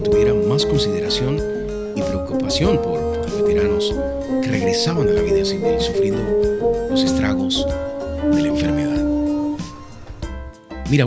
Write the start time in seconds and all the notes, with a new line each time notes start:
0.00 G#3
1.95 C#4
2.31 C4
2.45 C#4
2.63 A#3
3.31 G#3
3.94 C#4
4.29 C4
4.60 A#3
4.95 G#3
5.27 G3
5.61 A#3
5.93 G3
6.25 G#3
6.60 A#3
6.88 C4
7.56 C#4
8.21 D4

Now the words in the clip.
tuviera más consideración y preocupación por, por los veteranos que regresaban a la vida civil sufriendo los estragos de la enfermedad. Mira,